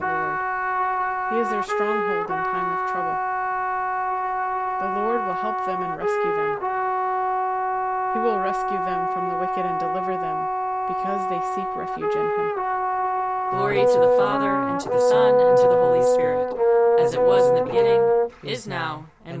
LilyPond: \new Staff \with { instrumentName = "trombone" } { \time 4/4 \tempo 4 = 105 fis'2. gis'4 | fis'1~ | fis'2~ fis'8 gis'4 fis'8~ | fis'1~ |
fis'1~ | fis'4 gis'4 fis'2 | b4 cis'4 b2~ | b4 ais4 b4 ais4 | }